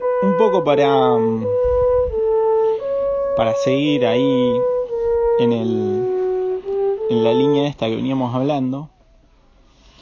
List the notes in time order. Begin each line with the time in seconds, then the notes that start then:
0.00 B4
0.68 A4
1.41 B4
2.09 A4
2.78 C#5
3.84 B4
4.88 A#4
5.56 F#4
6.63 G4
6.97 A4